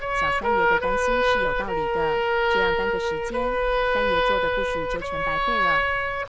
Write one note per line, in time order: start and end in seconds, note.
0.00 0.42 C#5
0.42 0.80 A#4
0.80 1.64 B4
1.67 3.32 A#4
3.32 4.99 B4
5.00 6.25 C#5